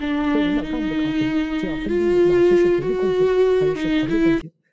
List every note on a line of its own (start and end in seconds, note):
0.00 0.63 D4
0.63 1.88 D#4
1.88 2.81 F4
2.81 3.75 F#4
3.75 4.07 D#4
4.08 4.40 E4